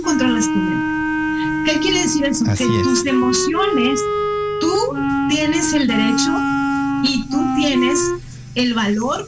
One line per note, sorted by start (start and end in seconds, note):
0.00 2.56 D#4
2.59 3.05 F4
3.05 3.52 F#4
3.52 4.90 G#4
4.90 5.36 C#4
5.36 5.83 D#4
5.85 7.24 C#4
7.26 7.70 C4
7.70 8.17 F4